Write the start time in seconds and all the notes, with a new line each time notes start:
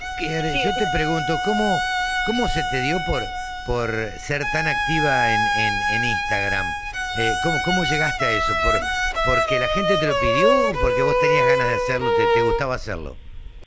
0.00 F#5
4.41 G#5
6.93 F#5
8.19 E5
8.81 F#5
9.15 E5
9.47 D#5
10.09 C#5
10.74 B4
11.99 A#4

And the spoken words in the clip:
yo te pregunto, ¿cómo, ¿Cómo se te dio por, por ser tan activa en, en, en Instagram? Eh, ¿cómo, ¿Cómo llegaste a eso? ¿Por, ¿Porque la gente te lo pidió o porque vos tenías ganas de hacerlo, te, te gustaba hacerlo?